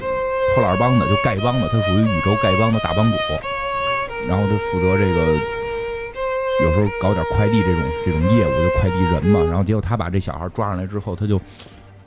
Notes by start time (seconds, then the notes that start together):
0.00 C5
0.68 C#5
1.37 D#5
2.05 C#5
2.72 D#5
3.42 C#5
4.08 A#4
6.14 C5
6.85 A#4
8.21 C5
8.85 A#4
9.23 G#4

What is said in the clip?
破烂帮的，就丐帮的，他属于宇宙丐帮的大帮主，然后他负责这个。有时候搞点快递这种这种业务，就快递人嘛。然后结果他把这小孩抓上来之后，他就